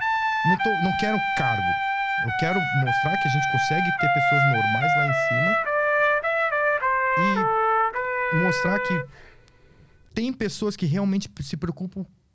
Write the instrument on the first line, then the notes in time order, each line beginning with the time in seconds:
trumpet
0.00 A5
0.58 G5
2.27 F#5
2.85 G5
3.98 F5
4.53 G5
4.81 F5
5.08 E5
5.65 D5
6.22 E5
6.51 D5
6.81 C5
7.35 A4
7.94 B4